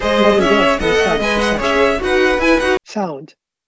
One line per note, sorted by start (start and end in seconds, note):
0.00 0.38 G#3
0.00 0.80 G#4
0.00 0.39 C5
0.00 0.40 D#5
0.38 0.78 C#4
0.38 0.80 C#5
0.38 0.79 E5
0.79 0.99 B3
0.79 1.20 A4
0.79 1.57 D#5
0.79 1.19 F#5
0.99 1.19 A3
1.19 1.59 G#3
1.19 1.58 B4
1.19 1.39 G#5
1.39 1.59 F#5
1.57 2.00 C#4
1.57 1.98 G#4
1.57 1.97 C#5
1.57 2.02 E5
1.99 2.38 D#4
1.99 2.39 F#4
1.99 2.77 B4
1.99 2.41 F#5
2.38 2.58 E4
2.38 2.61 E4
2.38 2.59 G#5
2.59 2.77 D#4
2.59 2.77 F#4
2.59 2.77 F#5